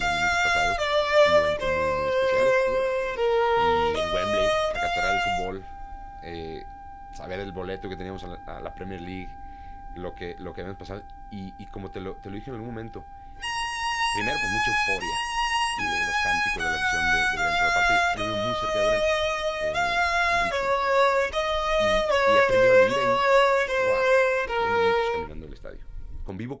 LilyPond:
\new Staff \with { instrumentName = "violin" } { \time 4/4 \tempo 4 = 76 f''4 d''4 c''2 | ais'4 dis''4 f''4 g''4~ | g''1~ | g''1~ |
g''4 ais''4 gis''4 ais''4 | gis''4 fis''4 f''4 dis''4~ | dis''4 f''4 cis''4 dis''4 | cis''8 c''8 cis''4 c''4 ais'4 | }